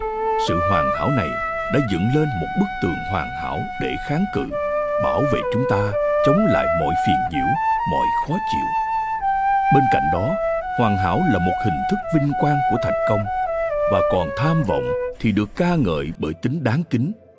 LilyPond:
\new Staff \with { instrumentName = "flute" } { \time 4/4 \tempo 4 = 127 a'4 d''4 e''2 | fis''1~ | fis''4. d''2 b'8~ | b'8 d''4 e''4 fis''4 g''8 |
a''8 ais''4 a''2 g''8~ | g''4. e''4 fis''4.~ | fis''4. e''8 fis''4 e''4 | fis''8 e''8 d''4 cis''4 b'4 | }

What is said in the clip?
Sự hoàn hảo này đã dựng lên một bức tường hoàn hảo để kháng cự, bảo vệ chúng ta chống lại mọi phiền nhiễu, mọi khó chịu. Bên cạnh đó, hoàn hảo là một hình thức vinh quang của thành công và còn tham vọng thì được ca ngợi bởi tính đáng kính,